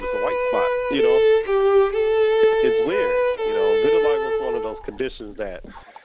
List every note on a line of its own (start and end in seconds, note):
0.00 0.96 B4
0.96 1.44 A4
1.46 1.92 G4
1.92 2.88 A4
2.89 3.37 B4
3.37 4.81 A4